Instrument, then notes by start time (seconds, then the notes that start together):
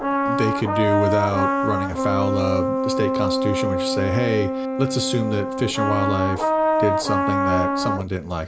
trombone
0.00 C#4
0.67 D#4
1.31 C#4
1.92 C4
5.74 C#4
6.41 D#4
7.04 C#4